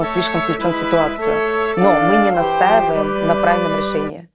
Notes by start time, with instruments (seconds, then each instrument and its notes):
0.00 bassoon A3, clarinet A4, oboe C#5, flute E5
0.58 bassoon G#3, clarinet E4, oboe B4
1.16 bassoon A3, clarinet A4, oboe C#5
1.75 bassoon D4, oboe D5, flute F5
2.33 bassoon E3, oboe C5, flute G5
2.39 clarinet G4
2.63 bassoon F3
2.93 bassoon G3, oboe B4, flute D5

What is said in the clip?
он слишком слишком включен в ситуацию. Но мы не настаиваем на правильном решении.